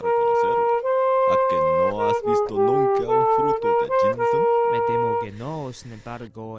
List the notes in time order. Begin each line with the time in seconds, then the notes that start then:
0.00 A#4
0.82 C5
1.96 A#4
2.20 G#4
2.51 G4
3.04 A4
3.59 A#4
3.87 C5
4.16 A#4